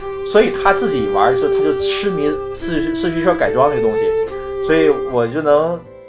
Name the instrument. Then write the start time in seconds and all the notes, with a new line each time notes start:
viola
0.00 G4
2.60 E4
3.42 A4
4.29 G4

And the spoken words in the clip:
所以他自己玩就他就痴迷四驱四驱车改装这个东西，所以我就能